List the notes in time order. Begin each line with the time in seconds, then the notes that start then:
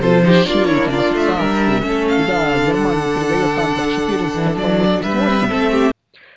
0.00 F3 F4 A4 C5
0.22 D#4 G4
0.44 A#3 D4 F4 D5
0.65 E4 C#5
0.90 F4 D5
1.14 A3 E5
1.36 G3 A#4
1.81 A3 C#4 A4
2.07 F5
2.29 D3 D4
2.73 F#5
4.34 E3
4.55 F#3 D5
5.02 G3 B4 E5
5.26 C4
5.40 B3
5.48 A3 C4 A4
5.71 G4